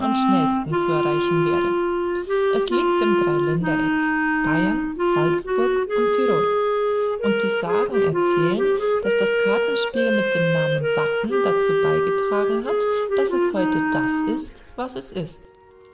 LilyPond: \new Staff \with { instrumentName = "clarinet" } { \time 4/4 \tempo 4 = 133 c'4. f'2~ f'8~ | f'4 g'4 f'2 | dis'2. f'4 | fis'4 gis'2. |
ais'4 gis'8 g'8 f'4 g'8 gis'8 | ais'2 c''2 | ais'4 g'2. | gis'4 g'8 f'8 dis'2 | }